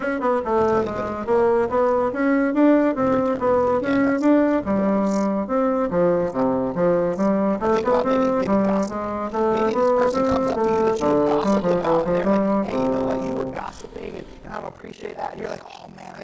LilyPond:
\new Staff \with { instrumentName = "bassoon" } { \time 4/4 \tempo 4 = 142 cis'8 b8 a4 gis4 ais4 | b4 cis'4 d'4 c'4 | b4 cis'4 d'4 g4~ | g4 c'4 f4 c4 |
f4 g4 a8 b8 c'4 | g4 gis4 a4 b4 | c'4 a4 d4 g8 f8 | e8 f8 g4 c2 | }